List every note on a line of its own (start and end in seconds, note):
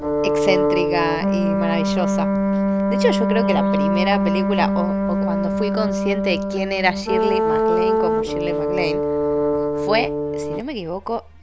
0.00 1.18 D3
1.19 7.05 G3
7.05 8.22 A3
8.25 10.60 D3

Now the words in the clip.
excéntrica y maravillosa. De hecho, yo creo que la primera película, o, o cuando fui consciente de quién era Shirley MacLaine como Shirley MacLaine, fue, si no me equivoco,